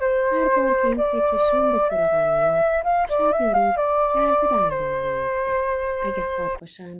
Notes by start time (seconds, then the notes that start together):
0.00 C5
0.96 D5
1.89 E5
2.83 F5
3.09 D5
3.32 E5
3.53 F5
3.77 D5
4.70 C5